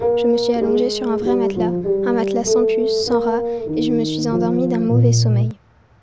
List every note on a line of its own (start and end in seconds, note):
0.00 0.58 A#3
0.60 1.21 G#3
1.24 1.54 G3
1.56 1.83 F3
1.83 2.44 G3
2.45 3.06 A3
3.06 3.66 A#3
3.66 4.27 D#3
4.31 4.89 F3
4.89 5.50 A#2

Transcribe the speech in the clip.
je me suis allongée sur un vrai matelas, un matelas sans puce, sans rat, et je me suis endormie d'un mauvais sommeil.